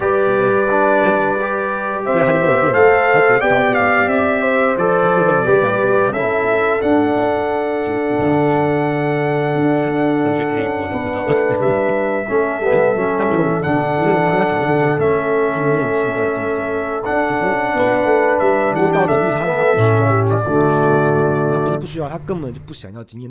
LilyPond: <<
  \new Staff \with { instrumentName = "trumpet" } { \time 4/4 \tempo 4 = 88 d''2. e''4 | f''4 g''8 f''8 e''4 d''4~ | d''4 e''4 fis''2~ | fis''1~ |
fis''4 e''2. | fis''2 e''2~ | e''4 fis''2 e''8 fis''16 g''16 | e''4.~ e''16 d''2~ d''16 | }
  \new Staff \with { instrumentName = "horn" } { \time 4/4 b'2. c''4~ | c''4 d''4. c''4. | b'4 a'2.~ | a'1 |
b'2 a'2~ | a'1~ | a'2 b'4. g'8 | a'4. g'8 fis'2 | }
  \new Staff \with { instrumentName = "trombone" } { \time 4/4 g'4 d'4 g'2 | a'4 g'2 a'4 | g'4 e'4 d'2~ | d'1~ |
d'2 cis'8 b8 cis'4 | d'2 cis'2~ | cis'4 d'2.~ | d'8 b8 cis'4 a2 | }
  \new Staff \with { instrumentName = "tuba" } { \time 4/4 g2. c'8 b8 | a4 b4 c'4 f4 | g4 cis'4 d'2 | d2 d'4. cis'8 |
b8 a8 g4 a8 g8 fis8 e8 | d8 e8 fis8 d8 a2~ | a4 d'8 cis'8 b8 a8 g8 e8 | a4 a,4 d2 | }
>>